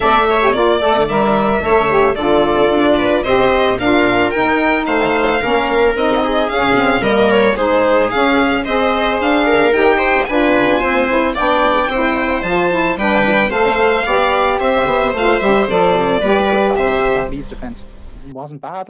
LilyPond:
<<
  \new Staff \with { instrumentName = "violin" } { \time 4/4 \tempo 4 = 111 e''4 d''4 e''2 | d''2 dis''4 f''4 | g''4 f''2 dis''4 | f''4 dis''8 cis''8 c''4 f''4 |
dis''4 f''4 g''4 gis''4~ | gis''4 g''2 a''4 | g''4 f''2 e''4 | f''8 e''8 d''2 e''4 | }
  \new Staff \with { instrumentName = "viola" } { \time 4/4 d''8 cis''8 d''2 cis''4 | a'4. b'8 c''4 ais'4~ | ais'4 c''4 ais'4. gis'8~ | gis'4 ais'4 gis'2 |
c''4. ais'4 c''8 b'4 | c''4 d''4 c''2 | b'4 c''4 d''4 c''4~ | c''2 b'4 c''4 | }
  \new Staff \with { instrumentName = "saxophone" } { \time 4/4 a'8. g'16 f'8 a'8 ais'4 a'8 g'8 | f'2 g'4 f'4 | dis'2 cis'4 dis'4 | cis'8 c'8 ais4 dis'4 cis'4 |
gis'2 g'4 f'4~ | f'8 e'8 d'4 e'4 f'8 e'8 | d'4 a'4 g'2 | f'8 g'8 a'4 g'2 | }
  \new Staff \with { instrumentName = "bassoon" } { \time 4/4 a4 ais8 a8 g4 a4 | d4 d'4 c'4 d'4 | dis'4 a4 ais4 c'4 | cis'4 g4 gis4 cis'4 |
c'4 d'4 dis'4 d'4 | c'4 b4 c'4 f4 | g4 a4 b4 c'8 b8 | a8 g8 f4 g4 c4 | }
>>